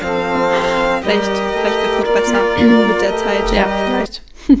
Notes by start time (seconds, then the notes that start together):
0.00 F3 C4 A4 F5
1.02 G3 G4 A#4 D#5
1.53 A3
2.04 A#3 F4 D5
3.06 A3 G4 D#5
3.55 G3